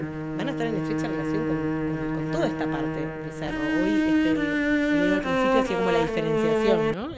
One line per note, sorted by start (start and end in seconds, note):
0.00 3.48 D#3
3.49 4.36 D#4
4.36 5.23 D4
5.23 5.65 C4
5.65 6.07 A#3
6.07 6.94 A3